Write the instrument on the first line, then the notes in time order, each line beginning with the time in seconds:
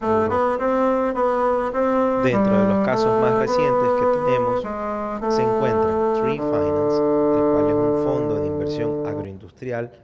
bassoon
0.01 A3
0.29 B3
0.58 C4
1.14 B3
1.72 C4
2.31 G3
2.90 A3
3.45 B3
4.63 G#3
5.20 A3
6.36 D3